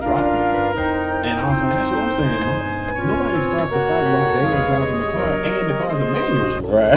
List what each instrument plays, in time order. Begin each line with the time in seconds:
0.00 bassoon D4, clarinet F4, oboe A#4, flute F5
0.73 bassoon D#4, clarinet D#4, flute G5
1.48 bassoon C4, oboe C5
2.21 bassoon G#3, flute G#5
2.94 bassoon C#4, clarinet F4, oboe C#5
3.31 bassoon C4
3.68 bassoon A#3, clarinet F#4, flute F#5
4.41 bassoon G#3, clarinet G#4, flute F5
4.79 flute D#5
5.13 bassoon F#3, clarinet A#4
5.87 bassoon G#3, clarinet G#4, oboe C5
6.26 clarinet F#4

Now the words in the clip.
driving, and I was like, that's what I'm saying, mom. Nobody starts a fight while they are driving the car, and the car's a manual. Right.